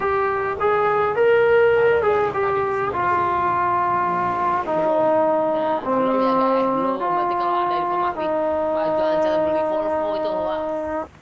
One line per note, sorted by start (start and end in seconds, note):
0.00 0.57 G4
0.60 1.15 G#4
1.15 2.02 A#4
2.02 2.31 G#4
2.33 2.92 G4
2.93 4.65 F4
4.65 5.82 D#4
5.84 6.99 C4
6.99 8.15 F4
8.15 11.06 D#4